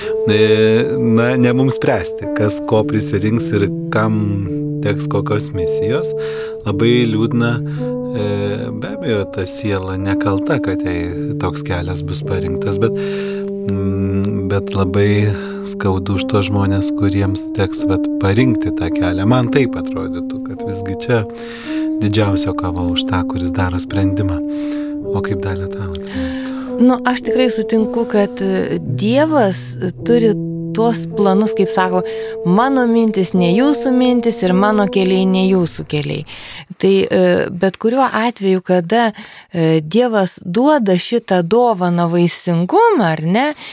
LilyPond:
\new Staff \with { instrumentName = "tuba" } { \time 4/4 \tempo 4 = 54 a2 d'8 d8 e4 | d4 a4 d4 b4 | cis'4 d'4 d4 g4~ | g2~ g8 c'8 d'8 dis'8 |
d'8 dis'8 d'8 c'4 ais4 dis'8 | d'8 c'4 d'4 g4 c'8 | b8 a8 b4 b,4 e4 | a2 ais4 b4 | }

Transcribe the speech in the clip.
e, na, ne mums spręsti, kas ko prisirinks ir kam teks kokios misijos. Labai liūdna, e, be abejo, ta siela nekalta, kad jai toks kelias bus parinktas, bet Mm, Bet labai skaudu už tos žmonės, kuriems teks vat, parinkti tą kelią. Man taip atrodytų, kad visgi čia didžiausio kava už tą, kuris daro sprendimą. O kaip dalė tau? Nu, aš tikrai sutinku, kad Dievas turi tuos planus, kaip sako, mano mintis ne jūsų mintis ir mano keliai ne jūsų keliai. Tai e, bet kuriuo atveju, kada e, Dievas duoda šitą dovaną vaisingumą, ar ne,